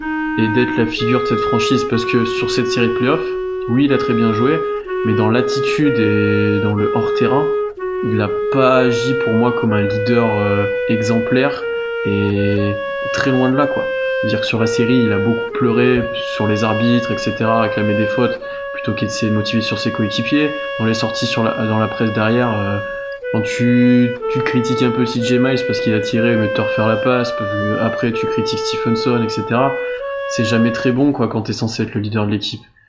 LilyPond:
\new Staff \with { instrumentName = "clarinet" } { \time 4/4 \tempo 4 = 62 dis'4 gis'4 fis'2 | gis'4 fis'8 gis'8 ais'4 gis'4 | fis'8 gis'8 ais'4 b'2 | ais'8. b'16 cis''4 c''4 ais'4 |
gis'8 cis''4. c''4 cis''4~ | cis''1 | b'4 a'4 b'4 c''4 | d''4 a'4. b'8 cis''4 | }